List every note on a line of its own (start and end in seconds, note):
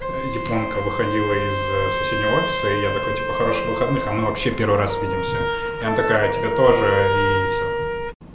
0.00 4.87 C5
4.87 5.85 A#4
5.85 6.17 A4
6.20 8.12 A#4